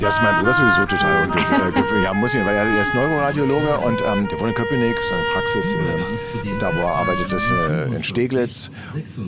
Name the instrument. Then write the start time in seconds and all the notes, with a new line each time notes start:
oboe
0.02 D#4
0.43 F4
0.87 G4
1.28 D#4
1.72 A#4
2.10 G#4
3.36 A#4
3.80 B4
4.23 A#4
6.46 B4
6.85 C#5
7.28 D5